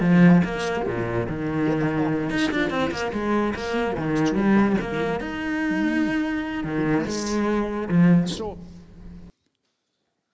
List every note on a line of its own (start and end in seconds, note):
0.00 0.41 F3
0.44 0.85 A#3
0.86 1.27 A#2
1.28 2.29 D#3
2.29 2.50 D#4
2.51 2.70 D4
2.70 2.90 C4
2.91 3.11 A#3
3.12 3.54 G#3
3.55 3.96 A#3
3.97 4.34 D#3
4.34 4.75 G3
4.81 5.20 A#3
5.20 6.64 D#4
6.64 7.05 D#3
7.05 7.88 G#3
7.88 8.30 F3